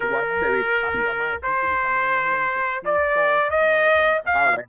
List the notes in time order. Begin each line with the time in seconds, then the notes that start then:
0.00 A#4
1.42 C5
2.85 D5
3.50 D#5
4.25 F5